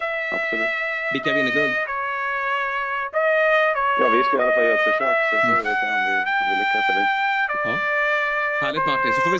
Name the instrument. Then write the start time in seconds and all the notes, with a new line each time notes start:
trumpet
0.00 E5
1.24 D#5
1.86 C#5
3.12 D#5
3.74 C#5
4.38 D#5
4.99 E5
5.64 F#5
6.25 G5
7.48 D5
8.76 C5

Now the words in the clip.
absolut. Vilka vinner guld? Ja, vi ska i alla fall göra ett försök, sen får vi se om vi, om vi lyckas eller inte. Ja. Härligt Martin, så får vi